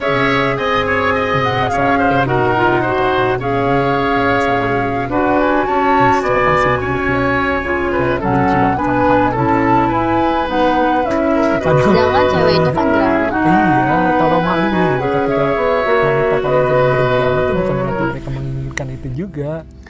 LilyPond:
<<
  \new Staff \with { instrumentName = "flute" } { \time 4/4 \tempo 4 = 106 e''4 gis''4. fis''8 f''4 | fis''2 f''2~ | f''4 fis''8 gis''8 a''4 gis''4~ | gis''2~ gis''8 fis''4 gis''8~ |
gis''8 a''4 gis''4 fis''4 e''8~ | e''8 dis''2 e''4 fis''8~ | fis''4. gis''4 fis''8 e''4~ | e''4 dis''2 cis''4 | }
  \new Staff \with { instrumentName = "oboe" } { \time 4/4 cis''4 dis''8 cis''8 dis''4 cis''8 c''8 | ais'4 c''4 cis''2~ | cis''4 b'4 cis''4 d''4 | cis''2 b'8 a'4 b'8~ |
b'8 a'4 b'2~ b'8 | ais'8 b'2 ais'8 gis'8 fis'8~ | fis'8 b'2~ b'8 cis''4~ | cis''4 b'2~ b'8 ais'8 | }
  \new Staff \with { instrumentName = "clarinet" } { \time 4/4 gis'1 | fis'8 f'8 fis'4 gis'2~ | gis'4 fis'2.~ | fis'4. f'4 cis'4 d'8~ |
d'8 e'2 dis'4 e'8~ | e'8 fis'2 e'4 dis'8~ | dis'4. e'8 fis'8 gis'4. | fis'2.~ fis'8. e'16 | }
  \new Staff \with { instrumentName = "bassoon" } { \time 4/4 cis'4 c'2 cis'4 | dis'2 cis'2~ | cis'4 d'4 cis'4 b4 | cis'4. cis4 fis4 b8~ |
b8 cis'4 e'4 b4 cis'8~ | cis'8 b2 cis'4 dis'8~ | dis'8 b4 e'8 dis'8 cis'4 b8 | ais4 b4 b,4 fis4 | }
>>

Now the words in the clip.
yang berasa pengen didengerin gitu apa maunya dia apa masalahnya Mm. dia gitu dan si cowok kan si makhluk yang kayak benci banget sama hal-hal drama gitu kadang Sedangkan cewek eh, itu kan drama kan. iya tolong maklumi gitu ketika wanita kalian sedang berdrama tuh bukan berarti mereka menginginkan itu juga